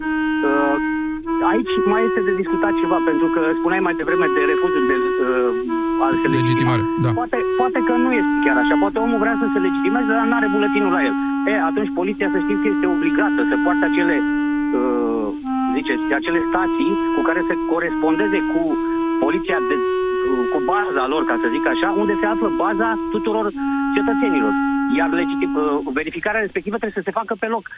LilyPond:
\new Staff \with { instrumentName = "clarinet" } { \time 4/4 \tempo 4 = 74 dis'4. e'8 fis'4 e'4~ | e'4 fis'2 e'4~ | e'4 fis'8 e'8 d'4 cis'4~ | cis'2. d'4~ |
d'2. c'8 dis'8 | e'2 dis'4 e'4 | fis'2 e'2~ | e'4 cis'2. | }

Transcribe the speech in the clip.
Uh, aici mai este de discutat ceva, pentru că spuneai mai devreme de refuzul de uh, a se Legitimare, da. Poate, poate că nu este chiar așa. Poate omul vrea să se legitimeze, dar nu are buletinul la el. E, atunci poliția să știți că este obligată să poarte acele, uh, ziceți, acele stații cu care să corespondeze cu poliția de, uh, cu baza lor, ca să zic așa, unde se află baza tuturor cetățenilor. Iar legitim, uh, verificarea respectivă trebuie să se facă pe loc.